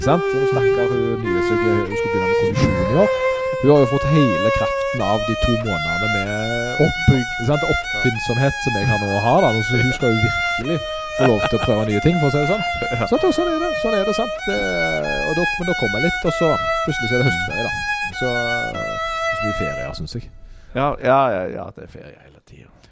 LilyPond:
\new Staff \with { instrumentName = "violin" } { \time 4/4 \tempo 4 = 96 g'2 f'4 ais'4 | c''2 cis''2 | dis''4 f''4 fis''2 | f''8 fis''8 gis''2 fis''4 |
f''4 dis''2 f''4~ | f''4 dis''2 fis''4 | gis''4 fis''4 e''4 fis''4 | gis''4 fis''4 e''2 | }